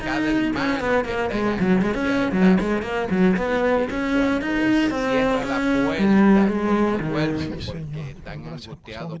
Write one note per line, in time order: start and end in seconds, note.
0.00 0.52 D#4
0.56 0.79 C#4
0.79 1.04 B3
1.04 1.30 A#3
1.31 1.57 G#3
1.59 1.81 F#3
1.81 1.94 G#3
1.94 2.32 C#4
2.32 2.57 F#3
2.60 2.82 G#3
2.82 3.08 A#3
3.10 3.36 F#3
3.36 3.88 B3
3.89 4.41 C#4
4.41 4.90 D#4
4.90 5.41 C4
5.42 5.94 C#4
5.98 6.47 G3
6.47 6.99 G#3
6.99 7.51 D#3